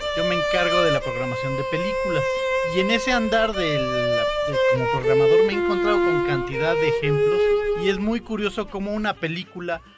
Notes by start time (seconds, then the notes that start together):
0.00 D5
1.00 C5
3.53 D5
4.52 C5
4.75 A#4
5.02 A4
5.51 F4
6.52 A#4
7.02 G#4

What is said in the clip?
Yo me encargo de la programación de películas. Y en ese andar de, como programador me he encontrado con cantidad de ejemplos. Y es muy curioso cómo una película